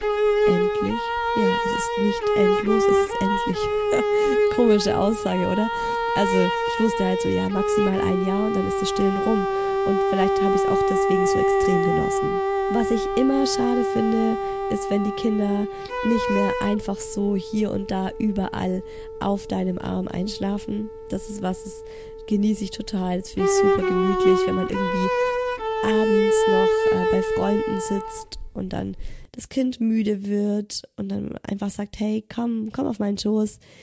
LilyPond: \new Staff \with { instrumentName = "violin" } { \time 4/4 \tempo 4 = 68 gis'4 ais'4. gis'8 g'8 ais'8 | gis'2 ais'2~ | ais'8 gis'8 g'2.~ | g'1~ |
g'2 b'4 a'4~ | a'1~ | a'2~ a'8 g'8 fis'4 | b'4 a'2. | }